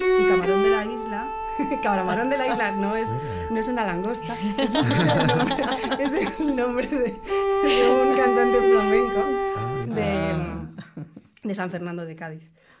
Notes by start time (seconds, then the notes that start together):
0.00 F#4
0.44 G4
0.84 A4
7.28 G4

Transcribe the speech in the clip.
Y Camarón de la Isla, Camarón de la Isla no es, no es una langosta, es, el nombre, es el nombre de, de un cantante flamenco Ah, de, de San Fernando de Cádiz.